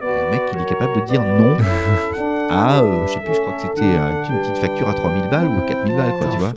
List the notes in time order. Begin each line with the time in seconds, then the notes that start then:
0.00 B3 F#4 B4 D5
0.51 F#3 A#4 C#5
1.08 B3 B4 D5
1.60 C#4 E4 A4 E5
2.12 D4 F#5
2.68 G3 B4 E5
3.20 C#4 A4
3.27 A3
3.74 D3 D4 F#5
4.29 G3 B4 G5
5.35 C4 E4 C5
5.87 F3 F4 A5
6.19 E4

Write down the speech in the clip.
Il y a un mec qui est capable de dire non. à, euh, je sais plus, je crois que c'était une petite facture à 3000 balles ou 4000 balles, quoi, tu vois.